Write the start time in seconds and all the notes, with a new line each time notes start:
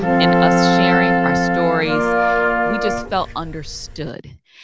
0.00 F3 C4 A4 F5
1.82 A#3 F4 D5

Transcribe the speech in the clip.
in us sharing our stories, we just felt understood.